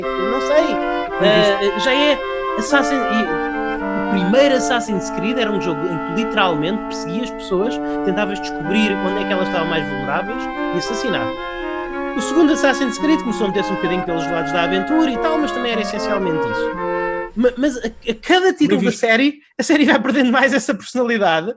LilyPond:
<<
  \new Staff \with { instrumentName = "flute" } { \time 4/4 \tempo 4 = 111 e''4 f''4 g''4 a''4 | c''4 f''4 g''4 e''8 f''16 g''16 | f''4 e''2.~ | e''2 fis''2 |
g''1~ | g''4 gis''2. | ais''8 gis''4 fis''8 f''2~ | f''4 dis''4 cis''8 c''4. | }
  \new Staff \with { instrumentName = "oboe" } { \time 4/4 c''4. b'8 c''2~ | c''4 d''4. c''8 ais'4 | a'1~ | a'1 |
b'2. c''4~ | c''2 cis''2~ | cis''4 c''4 gis'2 | cis''4. c''8 ais'4 a'4 | }
  \new Staff \with { instrumentName = "clarinet" } { \time 4/4 g'4 f'4 g'4 f'4 | g'4 a'4 d'2~ | d'4 cis'2.~ | cis'2 d'2~ |
d'2. e'8 f'8 | g'8 e'8 f'4. gis'8 f'4 | fis'8 f'8 dis'4 cis'4. dis'8 | f'4 ais8 c'8 cis'8 dis'8 f'4 | }
  \new Staff \with { instrumentName = "bassoon" } { \time 4/4 c'4 d'4 e'4 f'4~ | f'8 e'8 d'8 c'8 ais8 a8 g4 | d4 a2.~ | a2 d2 |
g2. c'8 d'8 | e'8 c'8 f'8 dis'8 cis'8 c'8 cis'4 | fis4 gis4 cis4 cis'8 c'8 | ais8 gis8 g8 a8 ais4 f4 | }
>>